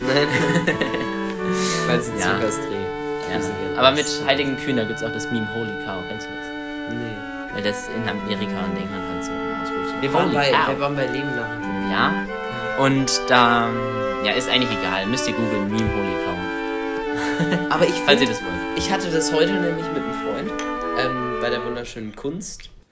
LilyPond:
<<
  \new Staff \with { instrumentName = "oboe" } { \time 4/4 \tempo 4 = 88 b'4 cis''4 d''4 e''4 | fis''1~ | fis''1 | e''1 |
fis''4 g''4 fis''4 g''4 | e''4 a''2 g''4~ | g''4 fis''4 g''2 | fis''4 e''4 d''2 | }
  \new Staff \with { instrumentName = "violin" } { \time 4/4 fis'8 gis'8 a'2.~ | a'1~ | a'2. b'4~ | b'4 a'2.~ |
a'4 b'4 c''4 d''4 | c''4 e''4 d''8 c''8 b'4 | a'2 b'4 a'4~ | a'2~ a'8 gis'8 a'4 | }
  \new Staff \with { instrumentName = "clarinet" } { \time 4/4 d'4 e'4 fis'4 e'4 | d'1~ | d'1~ | d'4 cis'2. |
d'2 a'4 g'4~ | g'2 fis'4 g'4 | e'4 d'2 e'4 | d'4 cis'4 d'8 e'8 fis'4 | }
  \new Staff \with { instrumentName = "cello" } { \time 4/4 b4 a8 g8 fis8 e8 d8 cis8 | d1~ | d4 d'4. cis'8 b8 a8 | g4 a2. |
d'4 g4 a4 b4 | c'4 cis'4 d'4 e'4 | cis'4 d'4 b4 cis'4 | d'4 a4 b4 a4 | }
>>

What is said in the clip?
Nein. Falls du ja. zuhörst, dreh. Ja. Aber mit Heiligen Kühn, da gibt es auch das Meme Holy Cow. Kennst du das? Nee. Weil das in Amerika und England halt so ein Ausruf so. Wir waren, bei, wir waren bei Leben nach dem Tod. Ja. Und da, ja, ist eigentlich egal. Müsst ihr googeln, Meme Holy Cow. Aber ich Falls ihr das wollt. Ich hatte das heute nämlich mit einem Freund ähm, bei der wunderschönen Kunst.